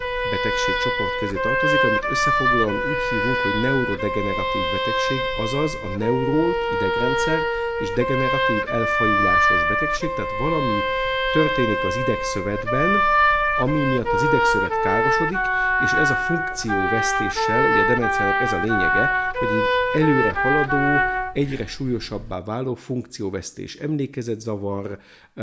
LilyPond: \new Staff \with { instrumentName = "oboe" } { \time 4/4 \tempo 4 = 90 b'2 c''4 d''4 | b'2 c''2~ | c''4 ais'2. | c''4 d''2 c''4~ |
c''2. d''4~ | d''8 c''8 ais'4 a'4 fis'4~ | fis'4 g'4 a'4 g'4 | fis'4 b'4 a'8 g'8 fis'4 | }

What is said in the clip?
betegségcsoport közé tartozik, amit összefoglalóan úgy hívunk, hogy neurodegeneratív betegség, azaz a neuró, idegrendszer és degeneratív elfajulásos betegség, tehát valami történik az idegszövetben, ami miatt az idegszövet károsodik, és ez a funkcióvesztéssel, ugye a demenciának ez a lényege, hogy egy előre haladó, egyre súlyosabbá váló funkcióvesztés, emlékezetzavar,